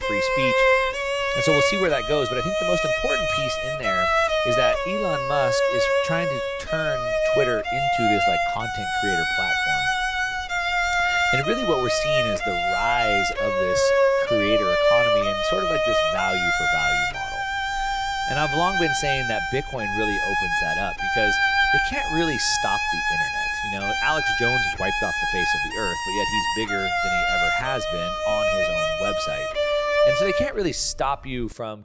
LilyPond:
\new Staff \with { instrumentName = "violin" } { \time 4/4 \tempo 4 = 63 c''4 cis''4 dis''2 | e''8 dis''8 cis''2 dis''4 | f''4 fis''2 f''4 | dis''4 f''4 cis''4 d''4 |
dis''4 f''4 g''2~ | g''8. gis''4~ gis''16 g''4 gis''4~ | gis''4 g''4 gis''4 ais''4 | f''4 dis''2 d''4 | }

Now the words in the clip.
free speech. And so we'll see where that goes. But I think the most important piece in there is that Elon Musk is trying to turn Twitter into this like content creator platform. And really what we're seeing is the rise of this creator economy and sort of like this value for value model. And I've long been saying that Bitcoin really opens that up because they can't really stop the internet. You know, Alex Jones was wiped off the face of the earth, but yet he's bigger than he ever has been on his own website. And so they can't really stop you from